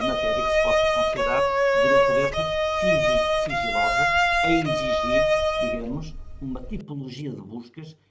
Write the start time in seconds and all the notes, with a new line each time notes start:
0.00 D#5
1.16 C#5
2.33 D#5
3.49 F5
4.65 D#5